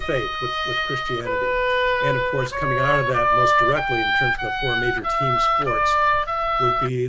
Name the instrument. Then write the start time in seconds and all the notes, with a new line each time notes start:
oboe
0.00 D#5
1.24 B4
2.51 C#5
3.13 D5
3.75 G5
4.38 F#5
5.03 E5
5.65 D5
6.26 E5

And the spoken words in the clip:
faith, with, with Christianity. And of course, coming out of that most directly in terms of the four major team sports would be